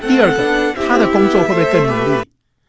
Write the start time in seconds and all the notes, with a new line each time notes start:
0.00 A3 C4 A4 F#5
0.36 B3 D4
0.75 C4 E4 G4 E5
1.15 B3
1.49 A3 A4 C5
1.87 G4 B4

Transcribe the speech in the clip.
第二个，他的工作会不会更努力？